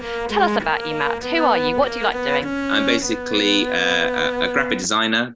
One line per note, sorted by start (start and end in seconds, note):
0.00 0.29 A#3
0.29 0.60 G#3
0.63 1.22 A#3
1.22 1.82 B3
1.83 2.12 A#3
2.12 2.42 B3
2.43 3.01 C#4
3.01 4.83 B3